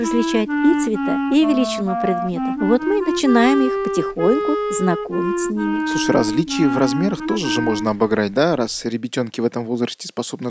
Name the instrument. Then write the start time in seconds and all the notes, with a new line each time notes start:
clarinet
0.00 E4
0.44 D4
0.90 C#4
1.39 A3
1.84 A#3
2.32 C4
2.55 D4
2.76 D#4
2.98 F4
3.22 G4
4.16 G#4
5.08 F4
5.53 D#4
6.45 C#4
7.16 D#4
7.26 E4
7.40 D#4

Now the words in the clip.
различать и цвета, и величину предметов. Вот мы и начинаем их потихоньку знакомить с ними. Слушай, различия в размерах тоже же можно обыграть, да, раз ребятенки в этом возрасте способны